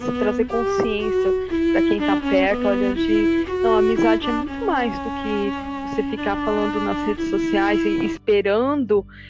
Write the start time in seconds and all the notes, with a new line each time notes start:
0.00 B3
0.49 G4
0.99 F#4
1.50 E4
1.98 D4
2.21 C#4
2.49 B3
2.95 E4
3.47 F#4
3.96 E4
4.21 D4
4.46 C#4
6.17 D4
7.17 E4